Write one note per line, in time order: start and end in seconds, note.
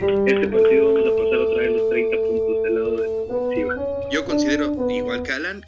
0.00 0.49 G3
0.50 3.27 A3
3.29 3.76 B3
3.76 4.26 C#4
4.29 4.77 D4
4.77 5.27 B3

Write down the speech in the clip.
Este partido vamos a pasar otra vez los 30 puntos del lado de la ofensiva. Yo considero, igual que Alan,